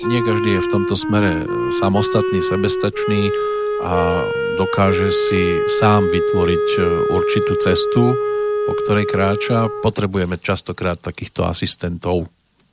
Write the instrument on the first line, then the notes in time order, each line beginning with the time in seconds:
clarinet
0.00 F4
0.96 D#4
1.44 F4
1.92 F#4
2.92 G#4
3.88 A#4
4.83 G#4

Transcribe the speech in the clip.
nie každý je v tomto smere samostatný, sebestačný a dokáže si sám vytvoriť e, určitú cestu, po ktorej kráča. Potrebujeme častokrát takýchto asistentov.